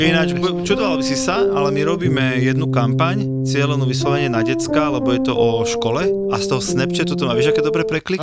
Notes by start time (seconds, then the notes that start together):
0.02 F3
0.69 C4
1.34 G3
2.03 C3
4.00 F4
4.33 E4
4.68 D4
4.99 C4
5.34 A#3
5.99 G3
6.67 F3
7.31 A3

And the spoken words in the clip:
Ináč, čudoval by si sa, ale my robíme jednu kampaň, cieľenú vyslovene na decka, lebo je to o škole a z toho Snapchatu to má, vieš, aké dobré prekliky?